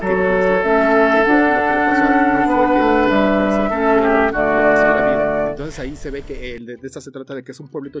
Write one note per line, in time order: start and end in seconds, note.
0.00 0.62 F#3
0.00 0.62 F#4
0.00 2.47 A4
0.00 0.62 C#5
0.62 1.25 A3
0.62 1.24 C#4
0.62 1.23 E5
1.23 3.70 D4
1.23 1.87 D4
1.23 3.09 F#5
1.87 2.45 C#4
2.45 2.76 B3
2.45 3.70 B4
2.78 3.09 A3
3.09 3.70 G3
3.09 4.32 E5
3.70 4.31 A3
3.70 4.32 C#4
3.70 4.01 A4
4.02 4.32 G4
4.31 5.55 D3
4.31 5.56 A3
4.31 5.55 F#4
4.31 5.58 D5